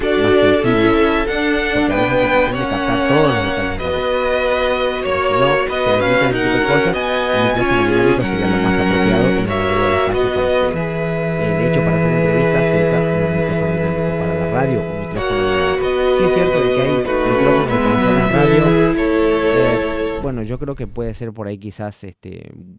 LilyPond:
<<
  \new Staff \with { instrumentName = "violin" } { \time 4/4 \tempo 4 = 95 d''4 e''4 fis''4 g''4 | fis''2 dis''2 | cis''4 dis''8 f''8 fis''4 gis''4~ | gis''4 fis''2 e''4 |
dis''4 e''2.~ | e''1 | fis''4 dis''2 b'4 | e''2 cis''2 | }
  \new Staff \with { instrumentName = "violin" } { \time 4/4 a'2. b'4 | cis''2 b'2 | cis''4 b'4 ais'4 dis''4 | cis''8 gis'8 ais'2 cis''4 |
b'1~ | b'1 | cis''4 b'2 fis'4 | b'4 a'8 gis'8 a'2 | }
  \new Staff \with { instrumentName = "viola" } { \time 4/4 fis'4 e'4 d'2 | cis'2 fis'2~ | fis'1 | f'4 cis'2 fis'4~ |
fis'4 gis'2.~ | gis'1 | fis'2. dis'8 cis'8 | b4 e'2. | }
  \new Staff \with { instrumentName = "cello" } { \time 4/4 d'4 cis'4 d'4 b4 | ais2 b2 | ais4 b8 cis'8 dis'8 cis'8 b4 | cis'4 fis2 ais4 |
b4 e2.~ | e1 | ais4 b4 b,4 a4 | gis8 fis8 e4 a2 | }
>>